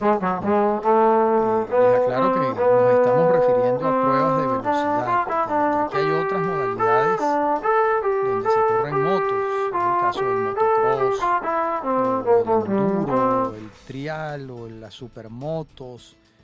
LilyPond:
\new Staff \with { instrumentName = "trombone" } { \time 4/4 \tempo 4 = 142 gis8 fis8 gis4 a2 | b4 c'4 b2~ | b4 c'2 d'4 | f'8 e'8 d'4 g'2 |
a'4 d'4 a'4 g'4 | a'4 g'2 f'4 | g'4 a'4 g'8 f'8 e'4 | c'4 ais8 a8 g4 c'4 | }